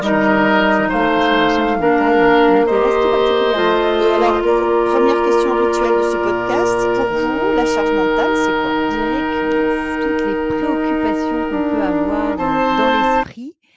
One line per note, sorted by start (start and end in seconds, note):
0.00 0.88 G3
0.00 1.79 D#4
0.00 0.88 A#4
0.00 0.89 D#5
0.88 1.80 A3
0.88 1.77 C5
0.88 2.66 F5
1.79 3.55 A#3
1.79 2.67 D4
1.79 2.66 A#4
2.66 3.54 G4
2.66 4.42 C5
2.66 4.43 D#5
3.54 4.42 A3
3.54 7.07 F4
4.42 6.18 A#3
4.42 12.37 A#4
4.42 7.08 D5
6.20 7.08 A#2
7.08 10.59 D#3
7.08 13.24 D#4
7.08 12.36 G5
10.59 11.48 D#4
11.50 12.37 D4
12.36 13.24 C4
12.36 13.24 C5
12.36 13.24 A5